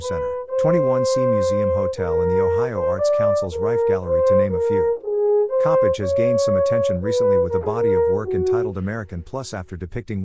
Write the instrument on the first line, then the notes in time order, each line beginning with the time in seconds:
horn
0.00 B4
0.48 C5
1.97 A#4
2.73 C5
2.98 D5
3.51 A#4
4.02 C5
4.49 A#4
5.03 G#4
5.48 C5
5.99 C#5
7.02 B4
7.49 A#4
7.63 G#4
7.73 A#4
8.24 F#4